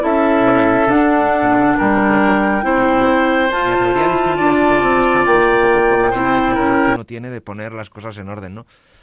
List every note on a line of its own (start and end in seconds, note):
0.00 0.88 C#4
0.00 0.87 E4
0.00 1.77 A4
0.00 0.90 E5
0.88 1.75 D4
0.88 2.62 D4
0.88 1.77 F#5
1.77 2.63 G3
1.77 2.64 A#4
1.77 3.50 G5
2.62 3.50 C4
2.62 3.49 E4
2.62 4.36 C5
3.50 3.94 F4
3.50 6.12 F4
3.50 5.24 A5
3.94 4.37 E4
4.36 4.82 D4
4.36 6.10 D5
4.82 5.25 C4
5.25 6.13 A#3
5.25 6.96 G5
6.10 6.56 C4
6.10 6.96 E4
6.10 6.54 C5
6.54 6.96 C#4
6.54 6.96 A#4